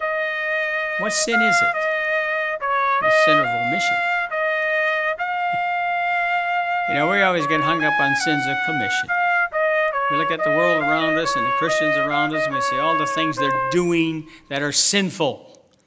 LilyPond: \new Staff \with { instrumentName = "trumpet" } { \time 4/4 \tempo 4 = 139 dis''2. f''4 | dis''2 cis''4 dis''4 | f''2 dis''2 | f''1~ |
f''4 cis''4 gis''4 fis''4~ | fis''4 f''4 dis''4 cis''4 | dis''4 f''8 dis''8 cis''4 dis''4 | f''8 dis''8 cis''2 c''4 | }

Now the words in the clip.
What sin is it? The sin of omission. you know, we always get hung up on sins of commission. We look at the world around us and the Christians around us, and we see all the things they're doing that are sinful.